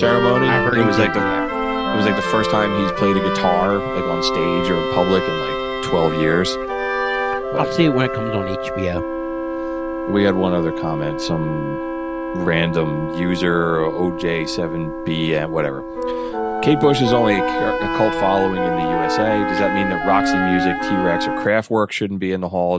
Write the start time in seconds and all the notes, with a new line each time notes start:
0.00 G3 G4 A#4 D5
0.33 F4 A4
0.72 C4 E4 G4 E5
1.12 B3 D4
1.47 A3 C4 C5
1.84 G3
2.21 F3 A4 D5
2.94 G3 G4 B4
3.69 C3 C5 E5
5.96 C4
6.67 B3 D5 G5
7.39 C4 C5 E5
8.87 E4 G5
15.93 B3
16.30 A3 F#5
17.02 B3 D#4 B4
17.77 E3 E4 G#5
18.52 B3 D#4 F#5
18.91 A4
19.24 C4 G#4 G#5
20.00 C#4 F5
20.38 F#5
20.73 C4 D#4 G#5